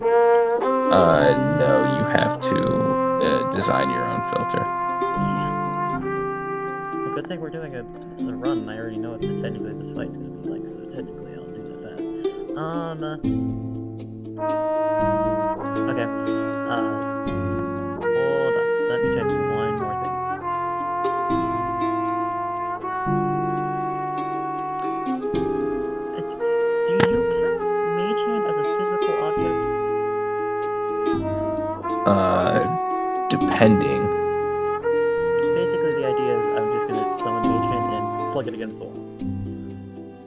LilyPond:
\new Staff \with { instrumentName = "trombone" } { \time 4/4 \tempo 4 = 50 ais8 c'8 d'4 c'4 f'4~ | f'4 g'4 f'2~ | f'1 | dis'4 cis'2 ais'4 |
gis'8 fis'8 f'2 fis'4~ | fis'4 gis'4 ais'4 gis'4~ | gis'2 dis'8 f'8 fis'4 | gis'4 ais'4 gis'8. fis'16 f'4 | }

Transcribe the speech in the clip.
Uh, no, you have to uh, design your own filter. Damn. Well, good thing we're doing a, a run. I already know what the, technically this fight's gonna be like, so technically I'll do that fast. Um. Okay. Uh. Hold on. Let me check one more thing. Do you count Mage Hand as a physical object? Uh, depending. Basically, the idea is I'm just gonna summon Mage Hand and plug it against the wall.